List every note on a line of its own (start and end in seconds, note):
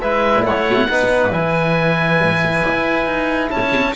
0.00 0.43 G#3
0.00 0.90 E4
0.00 0.44 B4
0.00 0.44 E5
0.43 0.87 A3
0.43 0.89 C#5
0.43 1.32 F#5
0.89 1.30 B3
0.89 1.30 D#4
0.89 3.51 B4
1.30 2.62 E3
1.30 3.93 E4
1.30 3.50 G#5
2.64 3.05 E4
3.05 3.49 D#4
3.50 3.94 C#4
3.50 3.94 C#5
3.50 3.94 A5